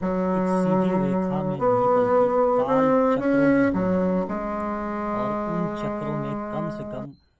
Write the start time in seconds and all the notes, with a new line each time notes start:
0.01 F#3
1.58 B3
2.67 C4
3.18 C#4
3.73 F#3
4.27 G#3